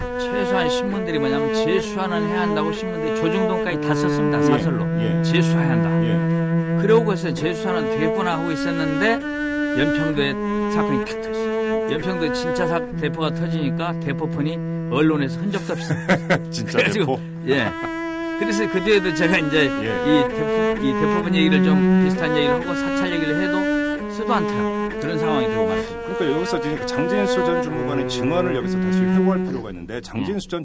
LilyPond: \new Staff \with { instrumentName = "cello" } { \time 4/4 \tempo 4 = 65 b4 a4 gis4 a4 | d4 e2. | a4 cis'4 d'4 gis4 | a4 b4 e2~ |
e2. e'4~ | e'8 dis'8 cis'8 b8 a8 gis8 fis4 | b8 cis'8 d'4 gis4 a4 | ais4 b4 b,4 fis4 | }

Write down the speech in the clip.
최소한 신문들이 뭐냐면 재수하는 해야 한다고 신문들이 조중동까지 다 썼습니다. 예. 사설로. 예. 재수해야 한다. 예. 그러고 해서 재수하는 되겠구나 하고 있었는데 연평도에 사건이 탁 터졌어요. 연평도에 진짜 사, 대포가 터지니까 대포폰이 언론에서 흔적도 없어. 진짜 대포? 예. 그래서 그 뒤에도 제가 이제 예. 이 대포 이 대포분 얘기를 좀 비슷한 얘기를 하고 사찰 얘기를 해도 쓰도 않더라고요. 그런 상황이 되고 말았던 겁니다. 그러니까 여기서 지금 그 장진수 전 주무관의 증언을 여기서 다시 회고할 필요가 있는데 장진수 전